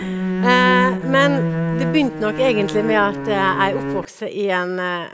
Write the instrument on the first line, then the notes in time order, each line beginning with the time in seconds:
cello
0.00 F#3
1.00 E3
2.01 D#3
3.00 C#3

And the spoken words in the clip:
Eh, men det begynte nok egentlig med at jeg er oppvokst i en